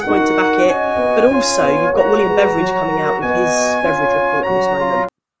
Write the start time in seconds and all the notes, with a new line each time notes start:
0.00 D#4 A#4 F#5
0.07 F#4
0.64 C#4 G#5
0.70 D#5
0.96 B3
1.28 C#4 F4 C#5
1.60 B3
1.93 A#3 F#4 A#5
2.23 G#3 B4
2.57 F#3 C#5
2.87 A#4
3.21 B3 D#5 G#5
3.83 C#4 F4 C#5
4.42 F#3 F#4 A#5
4.78 F4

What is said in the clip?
point to back it but also you've got William Beveridge coming out with his Beveridge report at this moment